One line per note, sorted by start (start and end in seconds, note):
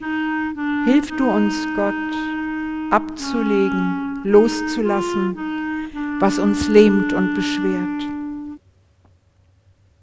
0.00 0.54 D#4
0.54 1.07 D4
1.07 3.19 D#4
3.19 4.26 C#4
4.28 4.82 D#4
4.82 5.34 F4
5.34 5.87 D#4
5.93 8.57 D4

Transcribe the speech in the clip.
Hilf du uns, Gott, abzulegen, loszulassen, was uns lähmt und beschwert.